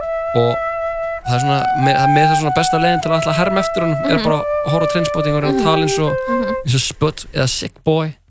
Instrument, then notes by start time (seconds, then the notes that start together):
flute
0.00 E5
1.22 F#5
1.81 G5
2.42 F#5
3.01 E5
4.23 D5
5.41 G4
6.05 C5